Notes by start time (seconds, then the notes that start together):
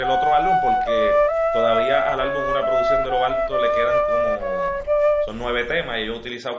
0.00 F#5
0.86 D5
1.27 E5
2.19 C#5
2.61 E5
3.07 F#5
3.28 E5
3.50 D5
4.39 C#5
4.86 D5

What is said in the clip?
el otro álbum porque todavía al álbum una producción de lo alto le quedan como son nueve temas y yo he utilizado